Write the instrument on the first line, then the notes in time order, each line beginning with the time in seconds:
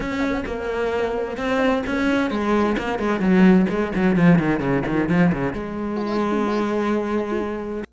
cello
0.00 C#4
0.46 A#3
1.37 C4
1.86 C#4
2.30 G#3
2.78 A#3
2.99 G#3
3.20 F#3
3.69 G#3
3.95 F#3
4.15 F3
4.38 D#3
4.59 C#3
4.86 D#3
5.08 F3
5.32 C#3
5.53 G#3